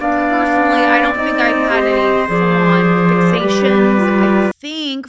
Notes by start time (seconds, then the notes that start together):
0.00 B3 D4 D5 F5
1.15 C4 D#4 D#5
1.69 G4 C5
2.27 F3 G#4 D5
3.40 G3 G4 B4
3.96 F4